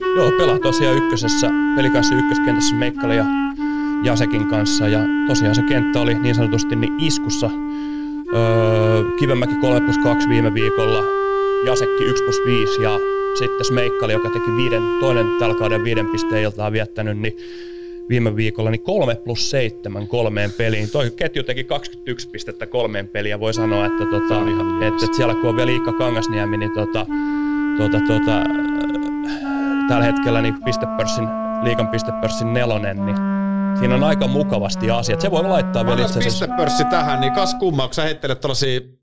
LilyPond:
\new Staff \with { instrumentName = "clarinet" } { \time 4/4 \tempo 4 = 51 fis'8 e'8 d'4. cis'8 d'4~ | d'2. f'4 | d'4 g'2. | f'4. e'8 f'2~ |
f'1 | e'2. d'4~ | d'4 cis'4 a2 | g4. fis16 e16 fis4 b4 | }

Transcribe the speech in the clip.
Joo, pelaa tosiaan ykkösessä, pelikanssi ykköskentässä Meikkali ja Jasekin kanssa, ja tosiaan se kenttä oli niin sanotusti niin iskussa. Öö, Kivemäki 3 plus 2 viime viikolla, Jasekki 1 plus 5, ja sitten Smeikkali, joka teki viiden, toinen tällä kauden viiden pisteen iltaa viettänyt, niin viime viikolla, niin 3 plus 7 kolmeen peliin. Toi ketju teki 21 pistettä kolmeen peliin, ja voi sanoa, että, tota, että, että siellä kun on vielä Iikka Kangasniemi, niin tota, tota, tota, tällä hetkellä niin pistepörssin, liikan pistepörssin nelonen, niin siinä on aika mukavasti asiat. Se voi laittaa vielä Paras itse asiassa. pistepörssi tähän, niin kas kumma, kun sä heittelet tuollaisia